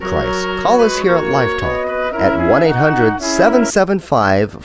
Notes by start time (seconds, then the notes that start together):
0.00 F#3 F#4 A#4 C#5
0.77 G#3 B4
1.07 A#3 C#5
1.59 B3 D#5
1.87 B4
2.11 C#4 E4 A#4 E5
2.37 G#4
2.62 D#4 F#4 F#5
3.18 C#4 E4 G#4 E5
3.45 A#4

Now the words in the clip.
Christ, call us here at Life Talk at 1 800 775